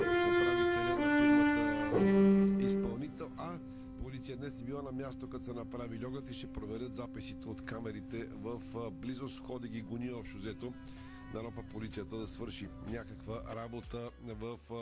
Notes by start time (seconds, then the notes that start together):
0.00 F4
0.96 D4
1.96 G3
2.90 C4